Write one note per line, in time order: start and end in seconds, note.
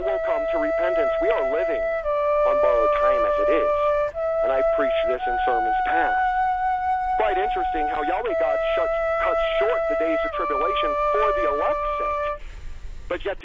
0.00 2.03 E5
2.03 4.10 D5
4.13 5.15 E5
5.15 8.26 F#5
8.26 10.32 E5
10.32 12.39 D5